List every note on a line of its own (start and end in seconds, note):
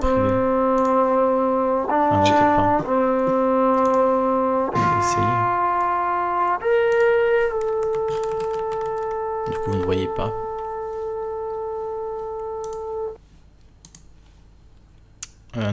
0.00 1.87 C4
1.90 2.83 D4
2.84 4.71 C4
4.72 6.60 F4
6.61 7.51 A#4
7.51 13.14 A4